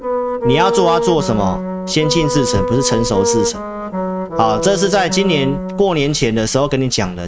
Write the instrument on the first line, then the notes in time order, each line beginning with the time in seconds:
bassoon
0.00 B3
0.40 A#3
1.17 F#3
1.98 B3
3.11 A#3
3.52 G#3
3.91 F#3
4.28 E3
5.07 F#3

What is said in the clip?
你要做要做什么？先进制程不是成熟制程，好，这是在今年过年前的时候跟你讲的。